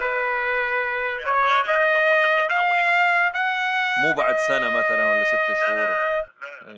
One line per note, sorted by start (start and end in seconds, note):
0.00 1.23 B4
1.25 1.66 C#5
1.66 2.49 D#5
2.49 3.32 F5
3.33 4.17 F#5
4.17 6.26 D#5